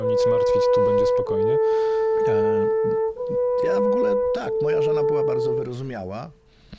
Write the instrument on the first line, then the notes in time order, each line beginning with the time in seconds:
horn
0.00 B4
1.25 A4
3.16 B4
4.42 A4